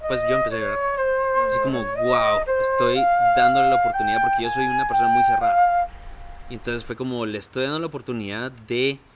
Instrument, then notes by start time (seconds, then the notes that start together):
flute
0.00 D#5
0.50 C#5
0.96 C5
1.72 C#5
1.95 D#5
2.46 C5
2.95 F5
3.92 G5
4.42 G#5
4.91 G5
5.40 F5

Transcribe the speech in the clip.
Pues yo empecé a llorar. los Así como, dos. wow, estoy dándole la oportunidad porque yo soy una persona muy cerrada. Y entonces fue como, le estoy dando la oportunidad de